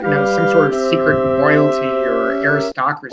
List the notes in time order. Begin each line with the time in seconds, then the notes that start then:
0.00 G3 G4 B4 F5
0.68 C4 C5 E5
2.04 C#4
2.43 A#4